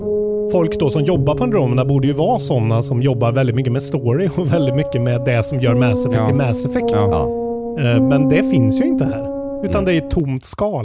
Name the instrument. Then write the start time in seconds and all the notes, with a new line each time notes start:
tuba
0.00 G#3
1.14 C#3
4.50 C#4
5.66 B3
6.78 A#3
7.91 C4
9.05 C#4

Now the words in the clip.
folk då som jobbar på Andromeda borde ju vara sådana som jobbar väldigt mycket med story och väldigt mycket med det som gör Mass Effect Ja. till Mass Effect. Ja. Ja. Eh, Men det finns ju inte här. Utan Mm. det är tomt skal.